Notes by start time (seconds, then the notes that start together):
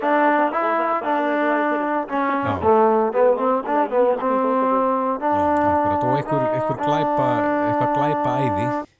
0.01 D4
0.51 E4
1.03 D4
2.08 C#4
2.61 A3
3.12 B3
3.37 C4
3.66 D4
3.90 B3
4.20 C4
5.20 D4
6.25 D#4
6.78 D4